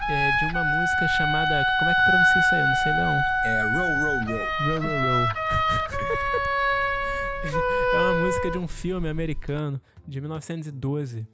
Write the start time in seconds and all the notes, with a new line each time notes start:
0.00 G#5
0.54 F#5
4.26 D#5
4.80 E5
5.34 D#5
5.91 C#5
7.52 B4